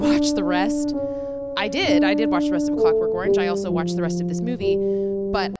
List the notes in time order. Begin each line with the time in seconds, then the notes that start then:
0.00 D4
0.92 C#4
1.85 D4
2.76 A3
3.23 G3
3.68 F3
4.60 G3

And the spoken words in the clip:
watch the rest. I did. I did watch the rest of A Clockwork Orange. I also watched the rest of this movie, but